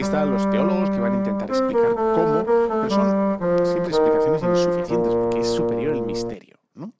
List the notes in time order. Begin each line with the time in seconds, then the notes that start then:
0.00 G3
1.48 C4
1.72 A#3
1.95 A3
2.46 A#3
2.68 A3
2.88 G3
3.40 F3
3.90 D#3
4.40 F3
4.87 A#2